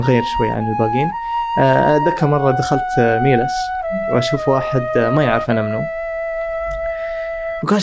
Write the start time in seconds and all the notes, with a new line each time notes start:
0.00 A#5
0.57 G#5
1.11 A#5
2.18 F#5
3.82 E5
4.36 D#5
5.47 E5